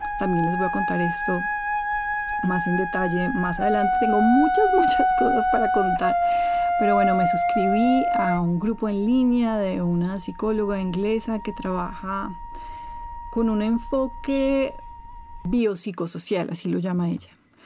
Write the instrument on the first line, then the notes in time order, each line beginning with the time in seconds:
flute
0.00 G#5
3.58 F#5
5.99 F5
8.39 A#5